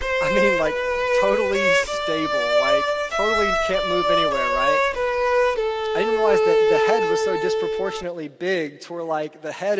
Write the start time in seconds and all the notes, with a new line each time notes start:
0.01 C5
0.63 B4
1.53 C#5
1.86 D5
3.10 E5
3.73 D5
4.32 C#5
4.95 B4
5.56 A4